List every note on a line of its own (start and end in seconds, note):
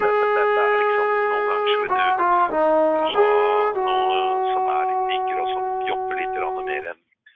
0.00 1.88 G#4
1.89 2.18 F#4
2.18 2.49 F4
2.50 3.12 D#4
3.14 3.74 G#4
3.74 6.85 F#4